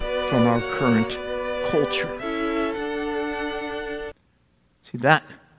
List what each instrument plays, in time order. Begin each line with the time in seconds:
0.00 cello B3, viola F#4, violin B4 D5
0.52 cello A#3, violin C#5 F#5
1.07 cello B3, violin B4 D5
1.62 viola G4
2.18 cello C#4, viola E4, violin A4 E5
2.73 cello D4, viola D4, violin F#5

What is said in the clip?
from our current culture. See, that,